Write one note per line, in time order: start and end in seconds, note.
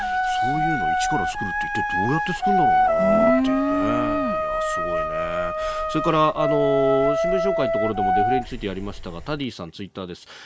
0.00 1.32 F#5
1.32 2.38 G#5
2.40 2.87 F#5
2.87 3.40 E5
3.44 6.33 D#5
6.34 7.91 E5
7.91 8.44 F#5